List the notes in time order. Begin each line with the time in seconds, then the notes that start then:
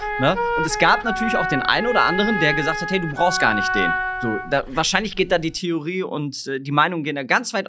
0.00 G#4
0.34 A#4
0.69 G#4
1.04 F#4
1.72 G#4
3.15 F#4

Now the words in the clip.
Ne? Und es gab natürlich auch den einen oder anderen, der gesagt hat, hey, du brauchst gar nicht dehnen. So, da, wahrscheinlich geht da die Theorie und äh, die Meinungen gehen da ganz weit